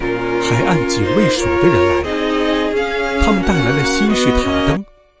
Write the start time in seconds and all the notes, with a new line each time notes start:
0.00 A#2 C#4 F4 A#4
0.67 A#3
1.02 D#4 C5
1.36 F4 A#4 C#5
2.03 C4 D#4 G#4 D#5
2.71 C#4 F5
3.36 A#3 F#4 F#5
4.09 B3 D#5
4.42 A#3 C#4